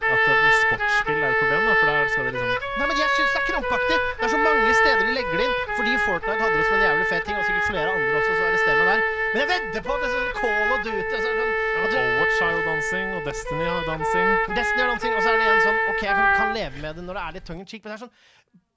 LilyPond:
\new Staff \with { instrumentName = "oboe" } { \time 4/4 \tempo 4 = 116 a'4. gis'8 a'2~ | a'8 b'8 cis''2 b'4 | a'2 b'4 gis'4 | a'2 gis'4 a'4~ |
a'2. b'4 | gis'4 a'2.~ | a'2 b'4 a'4 | gis'4 a'2 g'4 | }